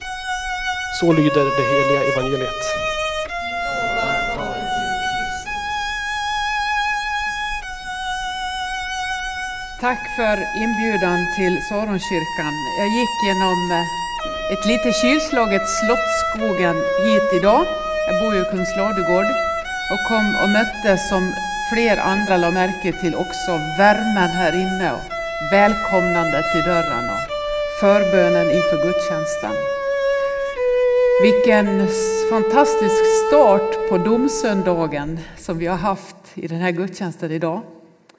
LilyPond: \new Staff \with { instrumentName = "violin" } { \time 4/4 \tempo 4 = 55 fis''4 cis''4 dis''4 f''4 | fis''4 gis''2 fis''4~ | fis''4 gis''2 ais''4~ | ais''4 dis''4 e''4 cis''4 |
dis''4 e''4 fis''4 gis''4~ | gis''4 fis''2 e''4~ | e''4 d''2 cis''4 | b'4 a'2. | }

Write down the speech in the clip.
Så lyder det heliga evangeliet. Lovad vare du, Kristus. Tack för inbjudan till Saronkyrkan. Jag gick genom eh, ett lite kylslaget Slottsskogen hit idag. Jag bor ju i Kungsladugård och kom och mötte som fler andra la märke till också värmen här inne och välkomnandet i dörren och förbönen inför gudstjänsten. Vilken fantastisk start på domsöndagen som vi har haft i den här gudstjänsten idag.